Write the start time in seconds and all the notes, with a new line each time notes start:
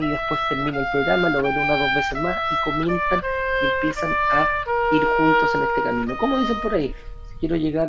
0.00 E5
0.72 F5
1.43 G5
2.14 E5
2.87 D5
3.22 C5
3.95 D5
4.66 A#4
6.06 D#5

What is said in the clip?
y después termina el programa, lo ven una o dos veces más y comentan y empiezan a ir juntos en este camino. Como dicen por ahí, si quiero llegar,